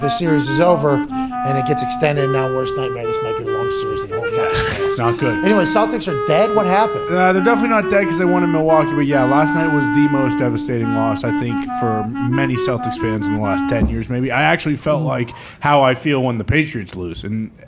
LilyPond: \new Staff \with { instrumentName = "clarinet" } { \time 4/4 \tempo 4 = 139 ais8 d'8 dis'8 a8 d'8 c'8 b4~ | b4 g'2 a'4 | g'4. a'16 ais'16 a'4 g'8 f'8 | dis'2 gis'2~ |
gis'4 cis'4 fis'8 e'8 d'4 | e'4 d'2.~ | d'4 cis'4 d'8 cis'8 b4 | cis'8 e'8 fis'8 b8 e'8 d'8 cis'4 | }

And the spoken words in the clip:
This series is over, and it gets extended. And now, worst nightmare. This might be the long series of the whole fucking It's playoffs. not good. Anyway, Celtics are dead. What happened? Uh, they're definitely not dead because they won in Milwaukee. But yeah, last night was the most devastating loss I think for many Celtics fans in the last ten years. Maybe I actually felt like how I feel when the Patriots lose and